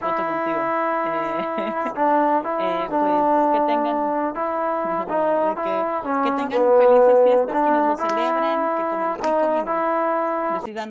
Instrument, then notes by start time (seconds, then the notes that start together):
trombone
0.01 E4
1.95 D4
2.43 E4
2.89 D4
4.35 E4
5.08 D#4
5.56 E4
6.03 C#4
6.51 B3
7.52 D4
7.98 E4
9.22 D#4
9.65 E4